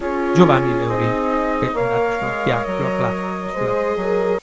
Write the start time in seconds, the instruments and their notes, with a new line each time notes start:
0.00 bassoon C#4, viola F4, horn G#4, flute C#5
0.88 bassoon C4, viola D#4, flute D#5
1.73 bassoon A#3, viola A#4, horn C#5, flute F5
2.20 bassoon G#3
2.63 bassoon F#3, flute D#5
3.52 bassoon G#3, viola G#4, horn C5
3.96 bassoon F#3, horn A#4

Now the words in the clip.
Giovanni Leorin, che è andato sulla, sulla, plastica, sulla,